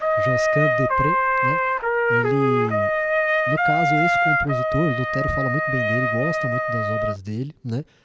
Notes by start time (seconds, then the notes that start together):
0.00 D#5
0.89 C5
1.82 A#4
2.24 G#4
2.70 D#5
3.56 F5
4.48 D#5